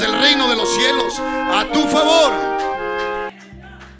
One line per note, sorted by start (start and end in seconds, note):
0.00 0.56 C4
0.00 0.56 D#4
0.00 0.55 G#4
0.00 0.55 G#5
0.56 1.12 A#3
0.56 1.11 F4
0.56 1.12 C#5
0.56 1.10 A#5
1.10 1.68 C4
1.10 1.67 D#4
1.10 1.69 C5
1.10 1.65 G#5
1.67 2.21 D4
1.67 1.94 A#4
1.67 2.61 A#4
1.67 2.22 F5
1.94 2.21 G#4
2.21 2.76 D#4
2.21 2.76 G4
2.21 2.76 G5
2.61 3.29 C5
2.76 3.29 F4
2.76 3.29 G#4
2.76 3.29 G#5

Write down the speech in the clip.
del reino de los cielos a tu favor.